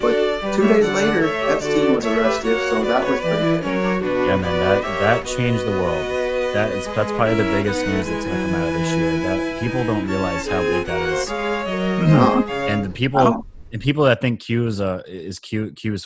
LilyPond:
<<
  \new Staff \with { instrumentName = "violin" } { \time 4/4 \tempo 4 = 149 d''4. e''8 fis''4 e''4 | d''4 e''4 fis''4 d''8 cis''8 | d''4 cis''4 b'4 d''4 | e''4 dis''2.~ |
dis''2 e''4 fis''4 | gis''1~ | gis''4 a''4 gis''4 fis''4 | f''4 dis''2 f''4 | }
  \new Staff \with { instrumentName = "violin" } { \time 4/4 a'4 b'8 cis''8 d''4 cis''4 | a'4 cis''8 b'8 cis''4 b'4~ | b'4 ais'4 fis'4 b'4 | cis''4 b'2.~ |
b'2 ais'4 b'4~ | b'1~ | b'4 cis''4 gis'4 ais'8 c''8 | cis''2 c''4 cis''4 | }
  \new Staff \with { instrumentName = "viola" } { \time 4/4 fis'4 g'4 a'4. g'8 | fis'4 a'8 g'8 fis'2 | g'8 e'8 cis'8 d'16 fis'16 d'4 fis'4 | g'4 fis'2.~ |
fis'4 gis'4 e'4 dis'4 | e'1~ | e'2 dis'8 f'8 fis'4 | gis'4 ais'4 gis'2 | }
  \new Staff \with { instrumentName = "cello" } { \time 4/4 d'4 g4 d4 a4 | d4 a4 ais4 b4 | e4 fis4 b,4 b4 | ais4 b2.~ |
b4 gis4 cis'4 b8 a8 | gis8 fis8 e2 e'4 | dis'4 cis'4 c'4 ais4 | gis4 fis4 gis4 cis4 | }
>>